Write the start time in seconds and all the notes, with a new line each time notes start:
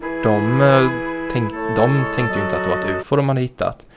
0.00 E3 E4 G#4 B4
1.51 A3 A4 C#5
1.91 G#3
2.27 F#3 F#4 D#5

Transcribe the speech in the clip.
de, tänk, de tänkte ju inte att det var ett UFO de hade hittat.